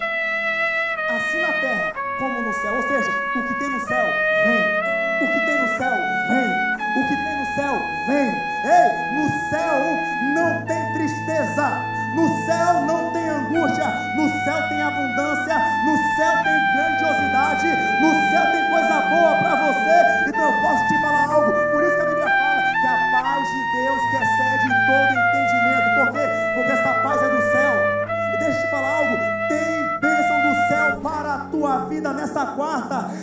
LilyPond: \new Staff \with { instrumentName = "trumpet" } { \time 4/4 \tempo 4 = 62 e''4 dis''4 cis''2 | dis''4 e''4 fis''4 gis''4~ | gis''2. a''4~ | a''2 fis''2 |
a''4 g''2.~ | g''4 a''4 d''4 g''8 a''8 | ais''4 a''8 g''8 f''4 e''4 | d''4 e''2 f''4 | }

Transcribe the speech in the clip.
Assim na terra como no céu. Ou seja, o que tem no céu, vem. O que tem no céu, vem. O que tem no céu, vem. Ei, no céu não tem tristeza. No céu não tem angústia. No céu tem abundância. No céu tem grandiosidade. No céu tem coisa boa para você. Então eu posso te falar algo. Por isso que a Bíblia fala que a paz de Deus que excede todo entendimento. Por quê? Porque essa paz é do céu. Deixa eu te falar algo: tem bênção do céu para a tua vida nessa quarta,